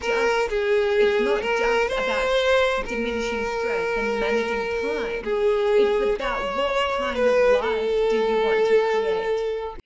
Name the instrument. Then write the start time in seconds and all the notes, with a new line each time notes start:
violin
0.01 A#4
0.49 G#4
1.41 A#4
1.88 C5
2.85 A#4
5.24 G#4
6.19 C#5
7.14 B4
7.61 A4